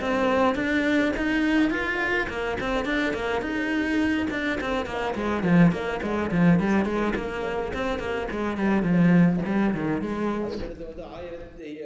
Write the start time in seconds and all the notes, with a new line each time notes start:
0.00 C4
0.55 D4
1.16 D#4
1.70 F4
2.29 A#3
2.60 C4
2.85 D4
3.13 A#3
3.41 D#4
4.30 D4
4.60 C4
4.85 A#3
5.14 G#3
5.43 F3
5.71 A#3
6.02 G#3
6.31 F3
6.59 G3
6.85 G#3
7.15 A#3
7.73 C4
7.98 A#3
8.31 G#3
8.57 G3
8.82 F3
9.45 G3
9.74 D#3
10.01 G#3